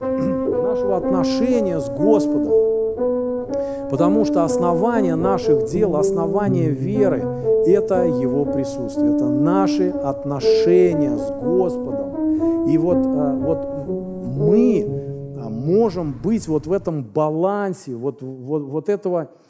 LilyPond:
\new Staff \with { instrumentName = "tuba" } { \time 4/4 \tempo 4 = 121 c'4 b4 c'4 cis'4 | d'4 a4 b4 cis'4 | d'4 b4 c'8 b8 a8 f8 | g4 c4 c'8 b8 a4 |
b4 cis'4 d'2 | cis'4 a4 d'8 cis'8 b4 | cis'8 dis'8 e'4 c'4 cis'4 | fis4 gis4 cis2 | }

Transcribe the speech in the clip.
нашего отношения с Господом. Потому что основание наших дел, основание веры– это Его присутствие, это наши отношения с Господом. И вот, э, вот мы э, можем быть вот в этом балансе, вот, вот, вот этого